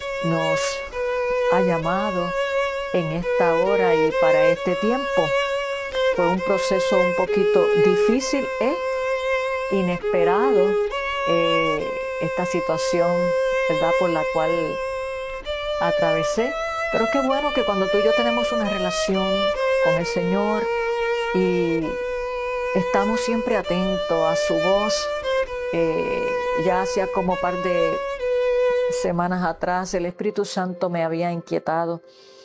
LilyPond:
\new Staff \with { instrumentName = "violin" } { \time 4/4 \tempo 4 = 66 cis''4 b'4 cis''4. b'8 | ais'8 c''8 cis''4. c''16 ais'16 c''4 | gis'4 c''2 gis'4 | cis''4 c''2.~ |
c''4 d''4 e''4 d''4~ | d''8 dis''8 d''8 c''8 ais'2 | b'2 d''4.~ d''16 c''16 | b'2 cis''4 b'4 | }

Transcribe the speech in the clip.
nos ha llamado en esta hora y para este tiempo. Fue un proceso un poquito difícil e inesperado eh, esta situación, ¿verdad? Por la cual atravesé. Pero qué bueno que cuando tú y yo tenemos una relación con el Señor y estamos siempre atentos a su voz, eh, ya hacía como par de semanas atrás el Espíritu Santo me había inquietado